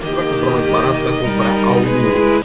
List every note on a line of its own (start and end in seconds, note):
0.00 1.23 D#3
0.00 1.21 A#3
0.00 1.22 G4
0.00 1.85 D#5
1.22 1.84 G3
1.22 2.13 D#4
1.22 1.83 A#4
1.84 2.42 G#3
1.84 2.42 G#4
1.84 2.42 B4
2.15 2.42 E4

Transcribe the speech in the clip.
Você vai comprar mais barato, vai comprar algo